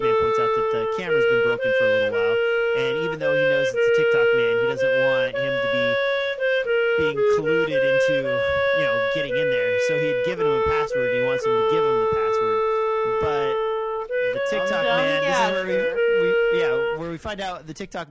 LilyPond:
\new Staff \with { instrumentName = "clarinet" } { \time 4/4 \tempo 4 = 113 a'2 ais'4 c''4 | ais'2 c''4 ais'4~ | ais'4 c''4 cis''2 | c''8 ais'4 gis'8 ais'8 c''4 cis''8~ |
cis''4. b'2 a'8~ | a'8 b'4 a'2~ a'8~ | a'2~ a'8 b'8 cis''4~ | cis''4. b'8 ais'2 | }